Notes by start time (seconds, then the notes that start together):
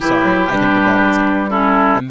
0.00 E3 E4 G4 B4
0.24 F#3
0.49 G3 D4
1.50 C#4 E4 A4